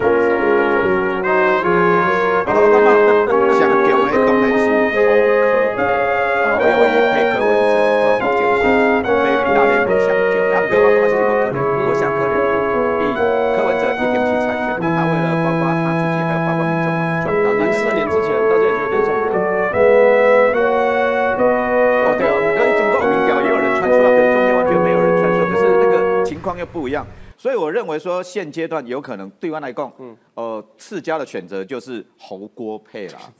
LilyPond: <<
  \new Staff \with { instrumentName = "trumpet" } { \time 4/4 \tempo 4 = 73 ais'4. c''8 cis''4 c''4 | cis''4 dis''2 f''4 | g''4 gis''4 f''4 fis''8 f''8 | dis''2 cis''2 |
fis''2 gis''2~ | gis''4 e''4 cis''4. d''8 | e''4 fis''4 dis''4 e''4 | fis''8 e''8 dis''4 cis''2 | }
  \new Staff \with { instrumentName = "horn" } { \time 4/4 f'4 fis'4 gis'8 ais'8 gis'4 | g'4 gis'4 c''4 cis''4~ | cis''4 c''4 gis'4 cis''4~ | cis''4 c''4 gis'2 |
cis''4 b'2.~ | b'2 a'2 | b'4 cis''4 b'4 gis'4 | fis'2 gis'4 fis'4 | }
  \new Staff \with { instrumentName = "trombone" } { \time 4/4 cis'4. dis'8 f'4 dis'4 | cis'4 c'8 dis'8 gis'2 | ais'4 dis'4 f'8 dis'8 cis'4 | ais'4 gis'8 fis'8 e'2~ |
e'4 dis'4 e'2~ | e'2. fis'4 | b4 fis'2 e'8 dis'8 | cis'4 b2 ais4 | }
  \new Staff \with { instrumentName = "tuba" } { \time 4/4 ais8 gis8 fis4 f8 fis8 gis4 | ais4 c'4 gis4 cis'4 | ais4 gis4 cis'8 c'8 ais8 gis8 | fis4 gis4 cis4 cis'8 b8 |
ais4 b4 e2~ | e4 gis4 a4 gis8 fis8 | gis4 ais4 b4 cis'4 | ais4 b4 f4 fis4 | }
>>